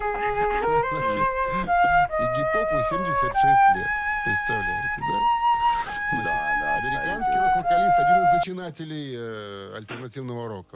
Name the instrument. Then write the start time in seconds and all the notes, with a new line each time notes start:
flute
0.00 G#4
0.61 A#4
0.82 C5
1.66 F5
2.08 D#5
2.91 C#5
3.33 G5
3.73 G#5
5.00 A#5
5.86 G#5
7.19 F#5
7.62 F5